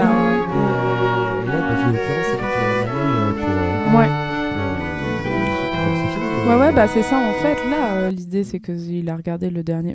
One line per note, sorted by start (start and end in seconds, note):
0.00 0.50 F3
0.00 1.45 C#4
0.00 0.49 G#4
0.00 0.48 C#5
0.49 2.40 F#3
0.49 1.44 F#4
0.49 1.45 A#4
1.45 1.90 A#3
1.45 1.93 C#4
1.45 1.93 F#4
1.90 2.85 F#4
1.90 2.40 A#4
1.90 2.37 C#5
2.37 2.88 B3
2.37 2.85 B4
2.37 2.84 D5
2.85 3.35 C#4
2.85 3.36 E4
2.85 4.76 A4
2.85 3.33 E5
3.36 3.83 D4
3.36 5.25 D4
3.36 5.23 F#5
3.84 4.30 D3
4.30 4.54 D4
4.57 4.79 C#4
4.79 5.02 B3
4.79 5.73 B4
5.02 5.25 A3
5.23 5.50 G3
5.23 6.66 E4
5.23 6.19 G5
5.50 5.74 F#3
5.73 6.21 E3
5.73 6.68 C5
6.20 6.69 A3
6.20 8.11 F#5
6.66 8.11 B3
6.66 8.08 D#4
6.66 8.11 B4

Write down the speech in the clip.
là. Ouais, ouais. Et, Ouais. euh, et là, bah, l'occurrence, c'est l'équivalent de la neige euh, pour, euh, pour euh, ce- sur ce film. Mais, Ouais, ouais, bah c'est ça en fait. Là, euh, l'idée c'est que il a regardé le dernier.